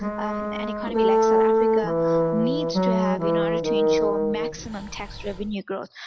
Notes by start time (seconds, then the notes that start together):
0.00 G#3
0.92 A3
1.83 E3
2.73 F#3
3.18 E3
3.61 D#3